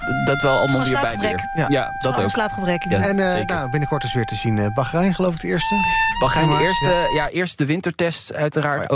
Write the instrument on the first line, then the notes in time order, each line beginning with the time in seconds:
oboe
0.00 F5
1.12 G5
5.58 A5
6.15 A#5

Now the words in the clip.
dat wel allemaal weer bijleer. Ja. Ja, dat ook. slaapgebrek. Ja. En eh, nou, binnenkort is weer te zien eh Bahrein, geloof ik, de eerste. Bahrein de eerste, ja. eerst de wintertest uiteraard, Oh ja.